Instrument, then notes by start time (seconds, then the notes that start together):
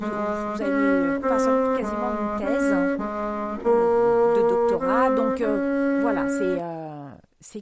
bassoon
0.00 G#3
0.60 C#4
1.22 C4
1.81 G#3
2.42 C#4
2.98 G#3
3.63 A#3
4.78 C4
5.40 C#4